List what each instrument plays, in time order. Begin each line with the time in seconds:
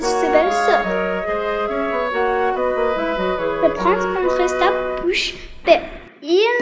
0.00 bassoon A#3, clarinet F#4, oboe C#5, flute F#5
0.41 bassoon G#3, clarinet G#4, flute F5
0.82 bassoon F#3, clarinet A#4, flute D#5
1.23 bassoon G#3, clarinet G#4, oboe C5
1.66 bassoon C#4, oboe C#5, flute E5
1.90 bassoon B3
2.10 bassoon A#3, clarinet F#4, flute F#5
2.53 bassoon B3, oboe B4, flute D#5
2.75 bassoon A#3
2.93 bassoon G#3, clarinet E4, flute E5
3.16 bassoon F#3, clarinet F#4, flute D#5
3.37 bassoon E3, clarinet G#4, flute C#5
3.77 bassoon F#3, clarinet F#4, oboe A#4
4.20 bassoon B3, oboe B4, flute D#5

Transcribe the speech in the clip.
ses belles-sœurs. Le prince en resta bouche bée. Il